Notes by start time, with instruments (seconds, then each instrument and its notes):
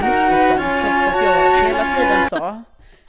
0.00 cello D#4 F#4, violin A#4, flute F#5
0.30 violin B4
0.56 cello C#4 F4, violin C#5, flute G#5
1.11 cello F#4, flute A5
1.71 cello C#4 F4, flute G#5
1.99 violin B4